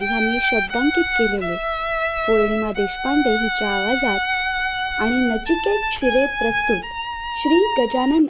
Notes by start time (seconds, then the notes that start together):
0.00 G5
0.69 F#5
1.40 E5
2.74 F#5
5.45 A5
6.01 G#5
6.82 A#5